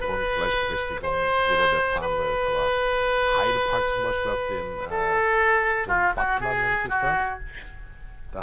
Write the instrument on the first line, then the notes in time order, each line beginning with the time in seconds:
oboe
0.00 B4
1.02 C5
2.01 B4
4.90 A4
5.87 F4
6.17 F#4
6.40 G#4
6.89 F#4